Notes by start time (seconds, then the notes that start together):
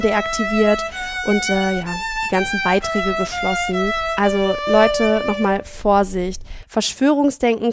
0.00 E5
0.91 F#5
1.86 A5
2.33 G5
2.82 E5
3.30 F5
3.73 E5
4.23 D5